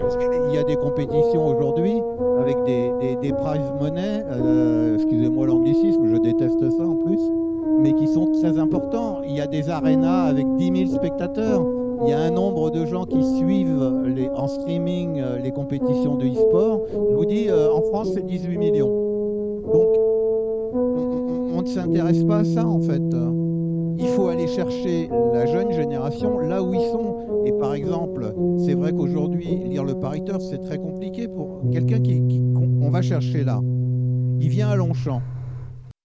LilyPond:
\new Staff \with { instrumentName = "tuba" } { \time 4/4 \tempo 4 = 55 b4 ais4 b4 cis'4 | dis'4 e'2 dis'4 | cis'4 c'4 cis'8 b8 ais4 | c'4 cis'4. b8 a8 gis8 |
a8 fis8 gis4 a4 b4 | e2 b4 ais4 | b8 ais8 gis8 fis8 f4 fis4~ | fis4 b,2. | }